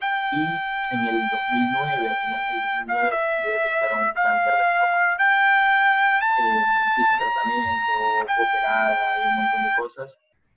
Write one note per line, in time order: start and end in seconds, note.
0.01 2.85 G5
2.87 3.11 F5
3.11 4.14 E5
4.15 5.18 F5
5.18 6.21 G5
6.21 7.19 A5
7.19 8.23 A#5
8.27 9.82 G5